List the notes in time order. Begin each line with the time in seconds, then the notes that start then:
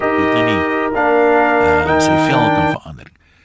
0.00 D#4 G4 A#4 D#5
0.93 A#3 D4 F5
1.84 D#3 D#4 G5
2.31 D4